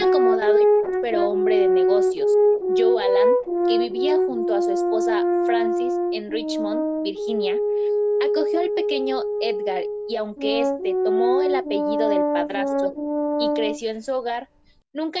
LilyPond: \new Staff \with { instrumentName = "horn" } { \time 4/4 \tempo 4 = 139 fis'4 gis'4 fis'8 f'8 fis'4~ | fis'4 gis'4 fis'4 b'4 | f'4 fis'4 f'2~ | f'2~ f'8 dis'4.~ |
dis'8 gis'2.~ gis'8~ | gis'1 | cis'4 fis'2 d'4~ | d'4 cis'4 d'2 | }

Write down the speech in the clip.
acomodado y próspero hombre de negocios, Joe Allan, que vivía junto a su esposa Francis en Richmond, Virginia, acogió al pequeño Edgar y aunque éste tomó el apellido del padrastro y creció en su hogar, nunca